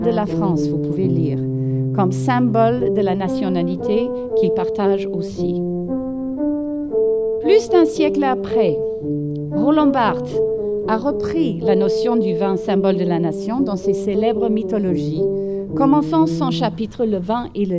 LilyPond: \new Staff \with { instrumentName = "tuba" } { \time 4/4 \tempo 4 = 115 f8 e8 d4 c2~ | c4~ c16 g4 c'4 b8.~ | b16 a4 g4 f4 c'8.~ | c'16 d'4 a4 ais8 a8 g8.~ |
g16 a4 d4 d'8 cis'8 b8 a16~ | a16 gis8 fis8 gis8 e8 a4.~ a16~ | a16 g4.~ g16 fis8 g8 a8 g8 | fis8 d8 g4 dis4 e4 | }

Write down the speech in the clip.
de la France, vous pouvez lire, comme symbole de la nationalité qu'il partage aussi. Plus d'un siècle après, Roland Barthes a repris la notion du vin symbole de la nation dans ses célèbres mythologies, commençant son chapitre Le vin et le